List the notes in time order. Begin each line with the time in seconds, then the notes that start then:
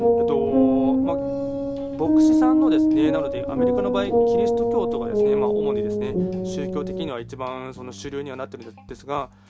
0.00 A#3
0.51 C4
1.02 C#4
2.04 D#4
3.05 C#4
3.56 B3
4.10 A#3
5.09 G#3
6.14 F#3